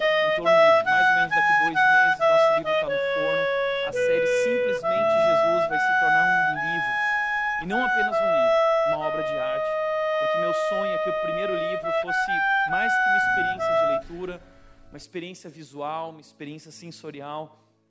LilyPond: \new Staff \with { instrumentName = "clarinet" } { \time 4/4 \tempo 4 = 137 dis''4 e''4 fis''4 gis''4 | fis''4 e''4 dis''8 cis''4.~ | cis''4 b'2 e''4~ | e''4 fis''2 gis''4~ |
gis''4. fis''4 e''4.~ | e''8 dis''2.~ dis''8~ | dis''2. e''8 fis''8 | g''4 fis''2 e''4 | }